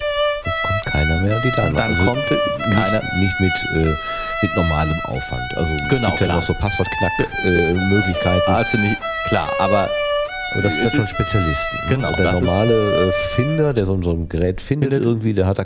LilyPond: \new Staff \with { instrumentName = "violin" } { \time 4/4 \tempo 4 = 140 d''4 e''4 fis''4 e''4 | fis''4 d''4 e''4 fis''4~ | fis''4 e''2. | fis''2.~ fis''8 g''8 |
a''4 g''4 fis''4 d''4 | g''4 e''4 cis''4 d''4 | fis''2 e''2 | fis''4 d''2. | }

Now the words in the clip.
kommt keiner mehr an die Daten. Dann also kommt keiner. Nicht, nicht mit, äh, mit normalem Aufwand. Also genau, es gibt ja noch so Passwortknack-Möglichkeiten. Äh, also nicht, klar, aber aber das sind schon Spezialisten. Ne? Genau. Der normale äh, Finder, der so, so ein Gerät findet, findet, irgendwie, der hat da